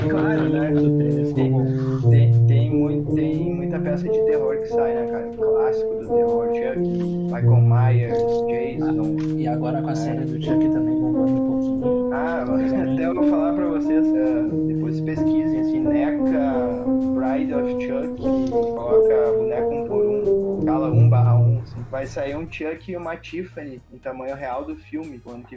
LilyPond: \new Staff \with { instrumentName = "tuba" } { \time 4/4 \tempo 4 = 89 dis4 d4 c4 ais,4 | d8 dis8 f4 a4 ais4 | a4 ais4 f4 ais,4 | ais4 dis2~ dis8 dis'8~ |
dis'8 c'4 b4 c'4 d'8~ | d'8 dis'4 dis4 dis'4 d'8 | c'8 b8 c'4 b4 c'8 ais8 | a4 ais8 gis8 g8 dis8 ais,4 | }